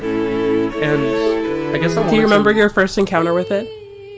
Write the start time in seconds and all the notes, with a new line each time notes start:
0.00 A2 C#4 E4 A4
0.69 A3 E4 A4 C#5
1.42 D3 B4
1.78 E3 G#4
1.95 D4